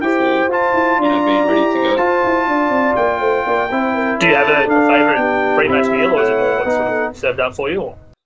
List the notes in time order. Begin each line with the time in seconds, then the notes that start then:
0.00 E4 G4 C5 G5
0.47 F4 A5
0.73 E4
0.97 D4 D5 A#5
1.46 E4 G4
1.72 C5
1.96 F4 A5
2.23 E4
2.46 D4 D5
2.69 C4
2.95 A#3 G5
3.19 A3 C5
3.45 A#3 D5
3.70 C4 E4 C5
3.94 A#4
4.17 C#4 A4 A5
4.64 D4 F5
5.15 B3 G4 G5
5.65 C4 E4 E5
6.14 A3 C#5 F#5
6.63 B3 D#4 B4
6.87 A4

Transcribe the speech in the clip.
before you know being ready to go. Do you have a, a favourite pre-match meal, or is it more what's sort of served up for you? Or?